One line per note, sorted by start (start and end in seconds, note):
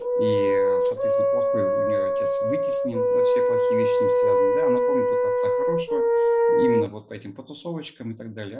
0.00 0.96 B4
0.96 2.93 C#5
2.93 5.88 B4
5.88 6.86 A#4